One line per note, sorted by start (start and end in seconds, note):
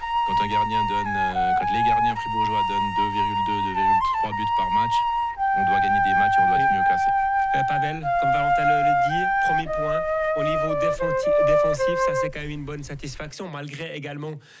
0.00 1.04 A#5
1.04 1.31 G#5
1.33 1.59 F#5
1.59 2.13 G#5
2.14 3.75 A#5
3.75 4.00 A5
4.00 4.13 C6
4.13 4.27 A5
4.30 5.35 A#5
5.35 8.02 G5
8.02 9.09 F5
9.09 9.62 G5
9.65 10.68 D#5
10.68 10.95 D5
10.98 11.22 C5
11.22 11.76 D5
11.78 12.31 C5